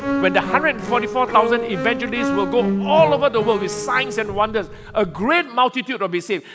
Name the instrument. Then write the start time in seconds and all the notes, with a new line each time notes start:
double bass
0.00 C#4
0.42 F#3
0.86 G#3
1.30 A#3
1.72 C4
2.15 C#4
2.56 G3
2.97 D#3
3.39 G#3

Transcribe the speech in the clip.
When the 144,000 evangelists will go all over the world with signs and wonders, a great multitude will be saved.